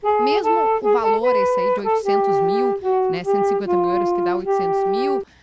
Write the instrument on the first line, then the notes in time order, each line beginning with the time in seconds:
saxophone
0.02 G#4
0.41 A4
0.80 G#4
1.00 A4
1.20 B4
1.83 A4
2.02 G4
2.79 F#4
3.22 G4
3.62 F4
4.42 G4